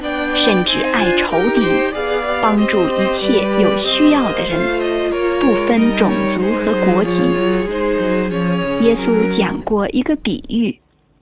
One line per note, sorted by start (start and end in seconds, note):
0.00 0.64 B3
0.00 0.64 D4
0.00 0.66 D5
0.00 0.67 G5
0.66 0.98 C4
0.66 0.96 D#4
0.66 1.29 C5
0.66 1.30 G#5
0.96 1.30 D4
0.96 1.28 F4
1.29 1.94 D#4
1.29 1.92 G4
1.29 1.61 A#4
1.29 1.93 G5
1.61 1.91 C5
1.91 2.59 B3
1.91 2.24 G#4
1.91 2.55 D5
1.91 2.57 F5
2.25 4.48 G4
2.57 3.20 C4
2.57 3.21 C5
2.57 3.20 D#5
3.20 3.83 G3
3.20 3.85 B4
3.20 3.84 D5
3.83 4.15 C4
3.83 5.10 C5
3.83 4.47 D#5
4.16 4.48 A#3
4.48 5.11 A3
4.48 5.75 F4
4.48 4.80 F5
4.80 5.11 D#5
5.10 5.43 A#3
5.10 6.37 A#4
5.10 5.75 C#5
5.44 5.76 G#3
5.76 6.41 G3
5.76 7.03 D#4
5.76 6.07 D#5
6.07 6.39 C#5
6.39 6.72 G#3
6.39 9.26 G#4
6.39 7.03 C5
6.72 7.01 F#3
7.01 7.33 F3
7.01 7.66 F4
7.01 7.68 C#5
7.36 7.65 F#3
7.65 7.97 G#3
7.65 8.29 D#4
7.65 8.30 C5
7.99 8.30 F#3
8.29 8.62 F3
8.29 9.57 C#4
8.29 8.94 C#5
8.63 8.95 C#3
8.96 9.60 F#3
8.96 9.61 A#4
9.26 9.58 F#4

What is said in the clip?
甚至爱仇敌，帮助一切有需要的人，不分种族和国籍。耶稣讲过一个比喻，